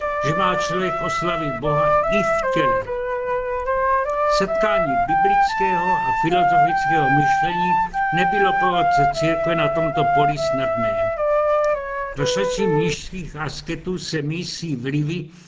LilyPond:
\new Staff \with { instrumentName = "flute" } { \time 4/4 \tempo 4 = 148 d''2 e''2 | d''4 e''4 c''4 b'4~ | b'4 c''4 d''4 e''4 | f''8 g''4 a''2 f''8~ |
f''8 g''2 a''4 g''8~ | g''4. f''4 e''4.~ | e''8 f''4 e''2 d''8~ | d''4 cis''4 b'4 a'4 | }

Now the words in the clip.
že má člověk oslavit Boha i v těle. Setkání biblického a filozofického myšlení nebylo pro otce církve na tomto poli snadné. Řeči mnižských asketů se mísí vlivy,